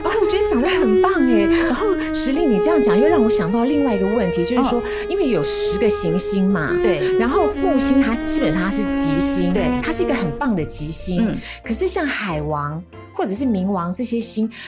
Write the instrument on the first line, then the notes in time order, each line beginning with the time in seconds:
viola
0.00 G#4
0.60 F#4
1.15 E4
1.76 D#4
2.34 G#4
3.48 A#4
4.66 G#4
6.68 F4
6.96 F#4
7.29 G#4
7.54 C#4
8.12 D#4
8.68 C#4
9.55 B3
9.84 A#3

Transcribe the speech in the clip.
哦，我觉得讲的很棒哎。然后石令你这样讲，又让我想到另外一个问题，就是说，因为有十个行星嘛，对，然后木星它基本上它是吉星，对它是一个很棒的吉星。嗯可是像海王或者是冥王这些星，